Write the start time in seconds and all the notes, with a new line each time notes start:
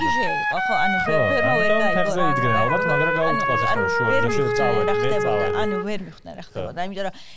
0.00 A#5
0.27 G#5
0.56 F#5
1.06 D#5
2.17 C#5
2.68 B4
3.21 C#5
3.75 A#4
4.27 G#4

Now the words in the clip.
ანუ შეიძლება იყო ხო, ანუ ვერმა ვერ გაიგო. ფეხზე იდგნენ ალბათ, მაგრამ გაუწყდათ ახლა რომ შუა გზაში წავედი, მე წავედი. ანუ ვერ მიხვდნენ რა ხდებოდა, იმიტომ რომ